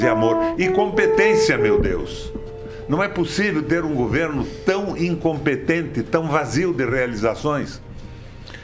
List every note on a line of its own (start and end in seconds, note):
0.00 0.60 E4
0.60 0.91 F#4
0.92 1.54 A4
1.55 1.85 G#4
1.85 7.35 A4